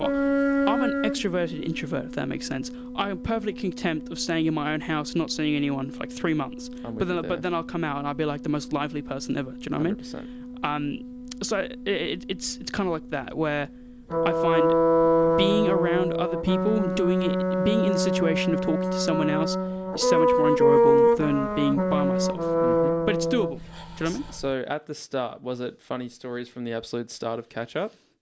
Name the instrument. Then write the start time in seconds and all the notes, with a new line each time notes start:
bassoon
0.00 C#4
1.14 B3
14.09 E3
16.45 F#3
19.99 B3
20.58 A#3
21.18 G#3
21.75 F#3
22.34 E3